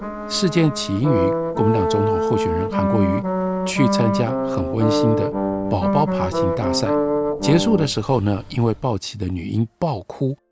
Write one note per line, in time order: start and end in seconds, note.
0.00 1.02 G#3
1.02 1.53 E3
1.53 2.70 A3
2.70 3.22 G3
3.22 3.74 F#3
3.74 4.24 G3
4.24 4.76 C3
4.78 5.30 D3
5.30 5.79 G2
5.79 6.05 G3
6.06 6.30 F#3
6.30 6.56 E3
6.59 6.83 C3
6.83 7.34 D3
7.38 7.90 G2